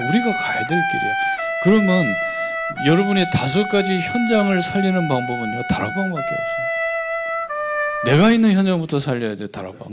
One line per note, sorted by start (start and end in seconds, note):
0.00 0.68 F#5
0.70 1.38 G5
1.38 2.74 E5
2.76 6.15 F#5
6.15 7.48 E5
7.48 8.16 D5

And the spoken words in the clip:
우리가 가야 될 길이에요. 그러면 여러분의 다섯 가지 현장을 살리는 방법은요, 다락방밖에 없어요. 내가 있는 현장부터 살려야 돼, 다락방.